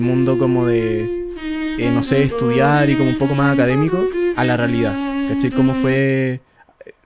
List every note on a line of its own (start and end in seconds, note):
0.01 1.36 F4
1.36 1.81 D#4
1.81 2.04 C#4
2.06 2.29 C4
2.30 2.73 A#3
2.73 3.19 D#4
3.21 3.66 C#4
3.68 3.88 G#4
3.88 4.11 F#4
4.12 4.35 F4
4.35 4.58 D#4
4.59 5.50 C#4
5.51 5.97 C4